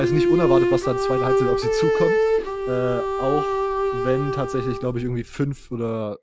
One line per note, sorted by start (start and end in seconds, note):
0.00 0.81 F4
0.81 1.61 G4
1.61 2.43 A4
2.45 4.88 G4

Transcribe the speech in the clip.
es nicht unerwartet, was da in der zweiten Halbzeit auf sie zukommt. Äh, auch wenn tatsächlich, glaube ich, irgendwie fünf oder